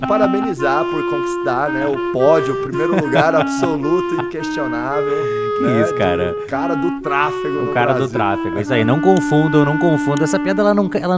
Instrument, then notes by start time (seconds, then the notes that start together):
clarinet
0.00 C4
0.56 F4
1.63 D#4
1.92 F4
2.16 G4
2.70 F4
3.00 D#4
3.23 C#4
3.79 F4
4.35 D#4
4.88 G#4
6.48 C#4
7.00 F#4
8.11 E4
8.62 D4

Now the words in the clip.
parabenizar por conquistar, né, o pódio, o primeiro lugar absoluto, inquestionável. Que né, isso, cara? O cara do tráfego O no cara Brasil. Do tráfego. Isso aí, não confundam, não confundam. Essa piada ela nunca, ela